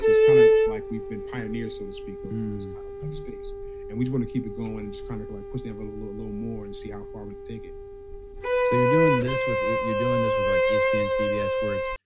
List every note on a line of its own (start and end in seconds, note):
0.00 0.76 A4
0.76 8.44 G4
8.44 9.21 B4
9.27 11.96 C5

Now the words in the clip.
So it's kind of like we've been pioneers, so to speak, of Mm. this kind of like space. And we just want to keep it going and just kind of like push the envelope a little, a little more and see how far we can take it. So you're doing this with you're doing this with like ESPN, CBS, where it's